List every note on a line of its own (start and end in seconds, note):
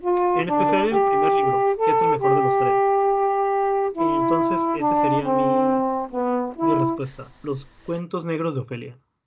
0.00 0.43 F4
0.45 0.88 D4
0.89 1.76 G4
1.76 2.18 A4
2.18 3.92 G4
3.92 4.78 E4
4.78 5.21 D4
5.21 6.08 C4
6.10 6.53 B3
6.56 6.99 E4